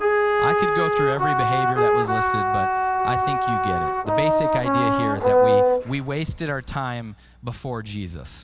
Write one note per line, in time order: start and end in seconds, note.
0.00 1.15 G#4
1.19 1.75 F#4
1.75 2.04 G#4
2.07 4.06 F#4
4.06 4.62 D#4
4.62 5.20 C#4
5.22 5.79 B3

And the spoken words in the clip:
I could go through every behavior that was listed, but I think you get it. The basic idea here is that we, we wasted our time before Jesus.